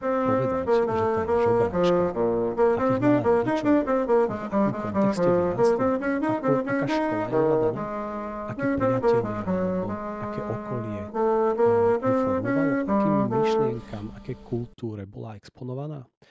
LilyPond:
\new Staff \with { instrumentName = "bassoon" } { \time 4/4 \tempo 4 = 140 c'4. ais8 a4 ais4 | f4 ais,4 ais8 c'8 d'8 ais8 | dis'8 d'8 c'8 ais8 gis8 g8 gis8 g8 | f4 ais8 c'8 cis'8 dis'8 c'8 cis'8 |
dis'4 dis4 gis2 | cis'8 c'8 ais8 gis8 fis4 gis4~ | gis2 a4 ais4 | c'4 cis'4 g4 a4 | }